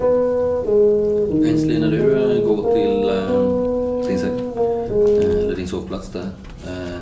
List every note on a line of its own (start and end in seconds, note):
0.00 0.65 B3
0.65 1.29 G#3
1.29 1.94 D#3
1.97 2.62 G#3
2.63 3.26 A#3
3.26 4.56 B3
4.56 4.89 A#3
4.89 5.54 G#3